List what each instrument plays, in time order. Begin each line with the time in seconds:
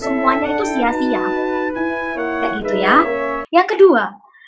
0.00 tuba C#4, horn E4, flute A4, trumpet E5
0.43 horn D4, tuba D4, trumpet F#5
0.63 horn E4, trumpet G5
0.86 tuba D#4, horn F#4, flute B4, trumpet A5
1.74 horn E4, tuba E4, trumpet G#5
2.15 tuba A#3, flute C#5, trumpet F#5
2.59 tuba G#3, horn D#4, flute B4, trumpet E5
3.02 tuba A#3, horn C#4, flute C#5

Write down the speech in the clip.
Semuanya itu sia-sia. Kayak gitu ya yang kedua